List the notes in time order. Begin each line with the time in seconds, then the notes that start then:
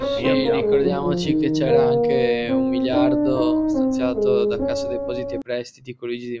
0.00 C#4
0.24 C4
0.45 A#3
0.61 G#3
0.83 F#3
1.03 F3
1.24 D#3
1.66 A#3
2.48 C4
2.92 D4
3.35 D#4
3.73 C4
4.14 G#3
4.59 C#4